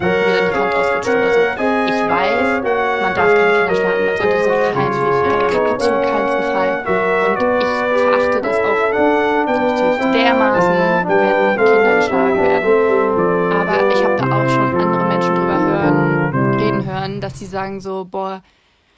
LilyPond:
<<
  \new Staff \with { instrumentName = "trumpet" } { \time 4/4 \tempo 4 = 114 fis''4 f''4 fis''4 gis''4 | f''4 fis''4 f''4 dis''4~ | dis''4 cis''2 fis''4~ | fis''4 e''4 d''2 |
e''4 fis''4 g''2 | a''4 g''4 f''4 e''4~ | e''4 d''2 c''4 | a'2 ais'4 c''4 | }
  \new Staff \with { instrumentName = "horn" } { \time 4/4 cis''2. dis''4 | cis''1 | c''4 gis'2 cis''4~ | cis''4 ais'4 b'2 |
a'2 b'4 c''4~ | c''4 b'4 a'4 g'4 | a'2 g'8 f'8 e'4 | f'2. e'4 | }
  \new Staff \with { instrumentName = "trombone" } { \time 4/4 ais'4 gis'4 ais'4 gis'4~ | gis'4 fis'4 gis'4 ais'4 | gis'8 fis'8 f'4. dis'8 cis'4~ | cis'4 fis'2 g'4 |
e'4 d'2 e'4 | f'8 e'8 d'4 c'8 d'8 e'8 d'8 | c'2 b4 c'4~ | c'2 f4 g4 | }
  \new Staff \with { instrumentName = "tuba" } { \time 4/4 fis4 cis'4 c'8 ais8 c'4 | cis'8 c'8 ais4 gis4 fis4 | gis4 cis4 cis'8 b8 ais4~ | ais4 fis4 b2 |
cis'4 d'4 b4 c'4 | f4 g4 a8 b8 c'8 b8 | a8 g8 f4 g4 c4 | f4. dis8 d4 c4 | }
>>